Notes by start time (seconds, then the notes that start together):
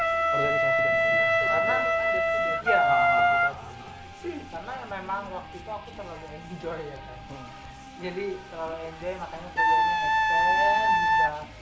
0.00 E5
2.65 F5
3.51 G5
9.56 A5